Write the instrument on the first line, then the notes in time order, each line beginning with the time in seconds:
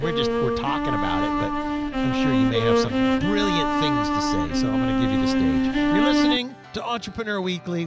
viola
0.02 A#3
0.66 D4
1.92 C4
2.53 A#3
2.90 C4
3.21 D4
4.49 C4
5.73 D4